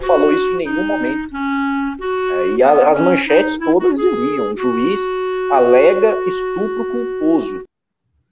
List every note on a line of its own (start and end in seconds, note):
0.01 0.63 F#4
0.63 1.28 D#4
1.31 1.96 C#4
1.98 2.60 F#4
2.60 2.91 B3
2.91 3.24 C#4
3.25 3.58 D#4
3.58 3.74 E4
3.77 3.93 F#4
3.95 4.55 G#4
4.55 7.65 F#4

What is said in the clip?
falou isso em nenhum momento. É, e a, as manchetes todas diziam: o juiz alega estupro culposo.